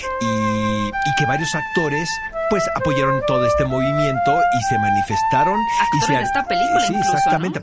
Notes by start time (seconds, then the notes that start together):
0.01 C5
0.92 G5
1.38 A5
2.32 E5
2.79 C5
3.21 D5
3.69 E5
4.14 F5
4.60 G5
5.10 A5
5.53 A#5
5.99 A5
6.22 G5
6.46 F5
6.92 G5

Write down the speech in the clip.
Y, y que varios actores pues apoyaron todo este movimiento y se manifestaron. Actores y se, de esta película Sí, incluso, exactamente, ¿no?